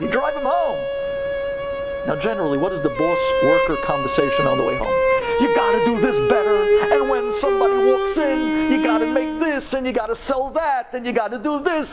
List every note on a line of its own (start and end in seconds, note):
0.00 2.95 C#5
2.95 3.69 C5
3.71 4.82 C#5
4.84 5.21 C5
5.21 5.94 A#4
5.94 7.42 G#4
7.43 8.16 G4
8.16 9.65 D#4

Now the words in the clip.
He'd drive them home. Now, generally, what is the boss worker conversation on the way home? You got to do this better. And when somebody walks in, you got to make this and you got to sell that and you got to do this.